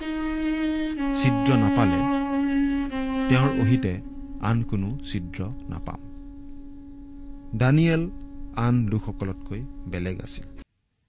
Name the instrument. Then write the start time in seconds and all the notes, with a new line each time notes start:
viola
0.00 D#4
0.96 C#4
2.90 C4
3.85 C#4